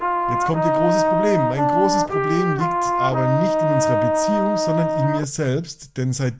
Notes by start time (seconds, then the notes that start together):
0.00 F4
0.53 D#4
1.56 D4
2.09 G4
2.59 F4
3.13 D#4